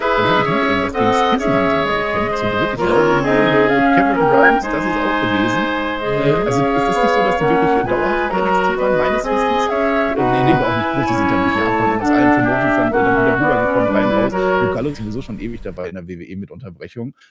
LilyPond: <<
  \new Staff \with { instrumentName = "flute" } { \time 4/4 \tempo 4 = 130 e''2 fis''4 e''4 | dis''2 cis''4 dis''4 | f''4 g''4 gis''2~ | gis''4 dis''4 f''2 |
fis''4 gis''4 ais''4 dis''4 | gis''4 e''4 fis''4 gis''4~ | gis''4 a''4 fis''4 e''4 | fis''8 e''8 d''2 cis''4 | }
  \new Staff \with { instrumentName = "oboe" } { \time 4/4 b'4 cis''4 dis''4 cis''4~ | cis''4 c''4 ais'4 gis'4~ | gis'4 ais'4 c''2~ | c''2 cis''2~ |
cis''4 b'4 ais'4 b'4 | dis''4 cis''4 b'2 | cis''2 a'4 g'4 | fis'2 b'4 ais'4 | }
  \new Staff \with { instrumentName = "clarinet" } { \time 4/4 gis'2 a'4 gis'4~ | gis'2 f'4 dis'4 | cis'2 dis'2~ | dis'4 gis'2. |
cis'4 f'4 fis'2 | gis'2 fis'4 e'4~ | e'2 d'2 | cis'4 b8 cis'8 d'8 e'8 fis'4 | }
  \new Staff \with { instrumentName = "bassoon" } { \time 4/4 e'8 dis'8 cis'4 c'4 cis'4 | gis2 ais4 c'4 | cis'4 ais4 gis2~ | gis2 cis'4 b4 |
ais4 gis4 fis4 b4 | c'4 cis'4 dis'4 e'4 | cis'4 a4 d'2 | ais4 b4 g4 fis4 | }
>>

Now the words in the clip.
Dann hm. hatte ich hm. noch irgendwas. Gegen Skizzen haben sie mal gekämpft, zu dritt. Ich ja. glaube mit Cameron Grimes, das ist auch gewesen. Äh, mhm. Äh, also es ist nicht so, dass die wirklich dauerhaft bei NXT waren, meines Wissens. Ähm, nee, nee. auch nicht groß. Die sind ja durch Japan und aus allen Promotions dann, äh, dann wieder rübergekommen, rein, raus. Lugallo ist sowieso schon ewig dabei in der WWE mit Unterbrechung.